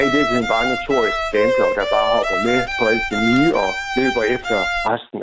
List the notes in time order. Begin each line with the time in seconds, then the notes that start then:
0.00 E5
0.41 F5
0.89 E5
1.32 C5
1.79 D5
2.23 E5
2.45 F5
2.66 G5
3.10 F5
3.53 G5
4.44 F5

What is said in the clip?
i virkeligheden bare notoriske gambler, der bare hopper med på alt det nye og løber efter resten